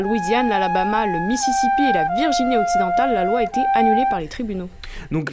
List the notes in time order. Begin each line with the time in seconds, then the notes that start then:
0.00 G#5
1.41 G5
2.08 F5
3.51 G5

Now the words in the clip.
Louisiane, l'Alabama, le Mississippi et la Virginie occidentale, la loi a été annulée par les tribunaux. Donc